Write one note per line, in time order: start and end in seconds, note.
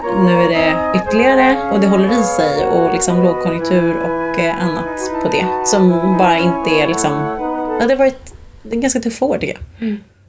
0.00 0.52 A#3
0.00 0.49 F4
0.00 0.52 C#5
0.00 0.51 A#5
0.49 1.03 C4
0.49 1.00 D#4
0.49 1.03 D#5
0.49 1.29 G#5
1.03 1.54 G#3
1.03 2.54 G#4
1.03 1.53 C5
1.32 1.53 F#5
1.53 2.04 C#4
1.53 3.06 C#5
1.53 1.78 F5
1.80 2.05 D#5
2.04 2.53 B3
2.04 2.56 F5
2.53 3.04 A#3
2.53 3.54 F#4
2.53 3.07 F#5
3.07 3.56 B3
3.07 6.36 B4
3.07 3.58 D#5
3.54 4.58 E3
3.54 4.94 E4
3.54 5.11 G#5
4.60 4.83 E4
4.83 5.85 D#4
4.98 5.08 F#4
5.08 5.34 E4
5.08 5.86 A5
5.34 5.85 F#4
5.85 7.36 E4
5.85 6.10 E4
5.85 6.87 G#5
6.10 6.33 D#4
6.33 6.59 C#4
6.33 7.37 C#5
6.60 6.86 B3
6.87 7.41 A3
6.87 7.89 F#5
7.36 7.92 B3
7.36 7.87 D#4
7.36 7.62 B4
7.66 7.91 A4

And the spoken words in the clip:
Nu är det ytterligare och det håller i sig och liksom lågkonjunktur och eh, annat på det. Som bara inte är liksom... Ja, det har varit det är en ganska tuff år tycker jag.